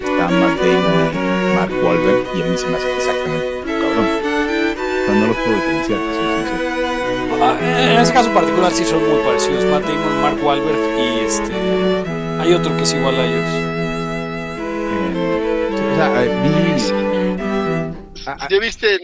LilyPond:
<<
  \new Staff \with { instrumentName = "violin" } { \time 4/4 \tempo 4 = 107 b'8 cis''8 d''4 cis''4 b'4 | dis''2~ dis''8 e''4 fis''8 | g''8 a''4 gis''4 fis''4.~ | fis''4. e''2 cis''8~ |
cis''4 d''8 e''4 cis''4.~ | cis''8 d''4 e''2~ e''8~ | e''2. c''8 b'8 | cis''4 d''4 b'4 e''4 | }
  \new Staff \with { instrumentName = "violin" } { \time 4/4 fis'8 ais'8 b'4 ais'4 fis'4 | b'2~ b'8 a'4.~ | a'8 b'2 cis''4 b'8~ | b'4 a'8 gis'4 b'4 a'8~ |
a'4. b'4 a'4.~ | a'4. gis'2~ gis'8~ | gis'2 b'4 a'4~ | a'2. g'4 | }
  \new Staff \with { instrumentName = "viola" } { \time 4/4 d'8 e'8 fis'8 g'8 cis'8 fis'8 dis'4 | fis'2~ fis'8 e'4 d'8 | e'8 fis'4 e'2~ e'8~ | e'8 dis'4 b4 e'4.~ |
e'8 fis'4 e'2~ e'8~ | e'8 fis'4 b2~ b8~ | b2 e'2~ | e'4 d'2 b4 | }
  \new Staff \with { instrumentName = "cello" } { \time 4/4 d'8 cis'8 b8 e8 fis4 b,4 | b2~ b8 cis'4 d'8~ | d'8 dis'4 e'4 a4 b8~ | b8 b,4 e4 gis4 a8~ |
a8 gis8 fis8 gis4 a4. | gis8 fis4 e2~ e8~ | e2 gis4 a4 | g4 fis4 g8 fis8 g8 e8 | }
>>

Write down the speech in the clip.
está Matt Damon y Mark Wahlberg y a mí se me hacen exactamente el mismo cabrón. O sea, no los puedo diferenciar, te soy sincero. Ah, En ese caso particular sí son muy parecidos. Matt Damon, Mark Wahlberg y este... Hay otro que es igual a ellos. Em, sí, o sea, eh, vi... sí, sí. ah, ah, ¿Ya viste